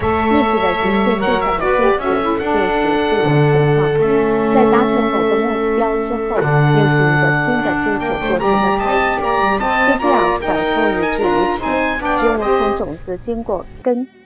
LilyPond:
<<
  \new Staff \with { instrumentName = "oboe" } { \time 4/4 \tempo 4 = 150 e''2. fis''8 e''8 | d''4 e''4 fis''2~ | fis''2 e''2~ | e''1 |
fis''1 | g''4 ais''4 a''4 ais''4 | a''4 ais''4 g''4. gis''8 | ais''4 gis''4 g''8 f''8 dis''4 | }
  \new Staff \with { instrumentName = "viola" } { \time 4/4 cis''1 | b'4 a'2.~ | a'1~ | a'1~ |
a'1 | ais'8 c''8 d''4 dis''4 d''4 | dis''4 d''4 ais'2~ | ais'4 c''4 d''4 c''4 | }
  \new Staff \with { instrumentName = "saxophone" } { \time 4/4 a'2. ais'4 | fis'8 g'8 fis'8 e'8 d'2~ | d'2 cis'2~ | cis'1 |
d'1~ | d'4 g'2. | c'4 f'4 dis'2 | f'4 dis'4 d'4 g'4 | }
  \new Staff \with { instrumentName = "double bass" } { \time 4/4 a2 g4 fis4 | b4 cis'4 d'2 | d2 a2~ | a1 |
d2. d'4 | ais8 a8 g4 c'4 ais8 g8 | c'4 ais4 dis'2 | d'4 c'4 b4 c'4 | }
>>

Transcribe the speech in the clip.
意志的一切现象的追求就是这种情况。在达成某个目标之后，又是一个新的追求过程的开始，就这样反复以至无穷。植物从种子经过根、